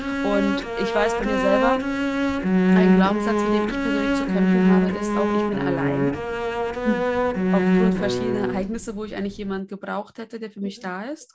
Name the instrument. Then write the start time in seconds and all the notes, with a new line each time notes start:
cello
0.00 C#4
0.62 A#3
1.24 C4
1.80 C#4
2.43 F#3
3.07 G#3
3.70 C#4
4.27 F#3
4.91 G#3
5.52 C#3
6.14 A#3
6.74 B3
7.35 F#3
7.98 B2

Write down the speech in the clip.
Und ich weiß bei mir selber, ein Glaubenssatz, mit dem ich persönlich zu kämpfen habe, ist auch, ich bin allein. Mhm. Aufgrund verschiedener Ereignisse, wo ich eigentlich jemanden gebraucht hätte, der für mich da ist.